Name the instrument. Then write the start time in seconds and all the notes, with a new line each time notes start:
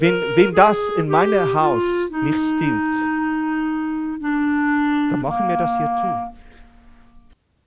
clarinet
0.00 A#4
0.52 G#4
1.07 G4
1.59 F4
2.09 D#4
4.20 D4
5.26 A#3